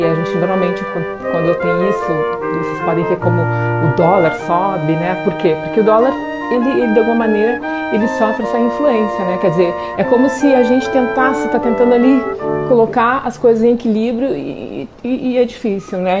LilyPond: <<
  \new Staff \with { instrumentName = "trumpet" } { \time 4/4 \tempo 4 = 150 d''2. dis''4 | f''8 dis''8 d''4 c''2 | ais'2 f''4 g''4~ | g''2. ais''4~ |
ais''8 gis''8 g''4 gis''4 g''4 | a''4 ais''2.~ | ais''4 a''4 g''2 | fis''4 e''2 d''4 | }
  \new Staff \with { instrumentName = "horn" } { \time 4/4 b'2. c''4~ | c''4 ais'2 a'4 | f'2 ais'2~ | ais'1~ |
ais'1 | c''4 d''2.~ | d''4 c''4 b'4 a'4~ | a'4 b'4 a'8 g'8 fis'4 | }
  \new Staff \with { instrumentName = "trombone" } { \time 4/4 g'1 | f'2 g'4 f'8 dis'8 | d'2. dis'4~ | dis'2. f'8 dis'8 |
f'4 dis'4 ais4 dis'4~ | dis'4 f'2.~ | f'4 e'4 d'4 e'4 | d'2 cis'4 a4 | }
  \new Staff \with { instrumentName = "tuba" } { \time 4/4 g2. c'8 ais8 | a4 ais4 dis4 f4 | ais,2 ais4 dis4~ | dis2 dis'4 d'4~ |
d'4 dis'4 d'4 dis'4 | c'4 ais2.~ | ais4 c'4 b4 cis'4 | d'4 g4 a4 d4 | }
>>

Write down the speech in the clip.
E a gente normalmente, quando tem isso, vocês podem ver como o dólar sobe, né? Por quê? Porque o dólar ele, ele, de alguma maneira ele sofre essa influência, né? Quer dizer, é como se a gente tentasse, está tentando ali colocar as coisas em equilíbrio e, e, e, é difícil, né?